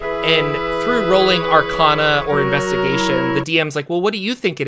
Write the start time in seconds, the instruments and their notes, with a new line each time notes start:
0.00 bassoon E3, clarinet G#4, oboe B4, flute E5
1.16 flute C#5
2.27 bassoon F#3, clarinet F#4, oboe A#4
2.87 clarinet E4